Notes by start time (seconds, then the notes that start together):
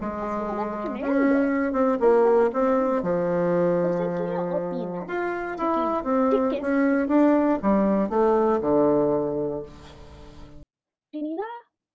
0.00 G#3
1.00 C#4
1.72 C4
1.99 A#3
2.52 C4
3.02 F3
5.07 F4
5.57 E4
6.03 C4
6.61 C#4
7.08 D4
7.62 G3
8.09 A3
8.60 D3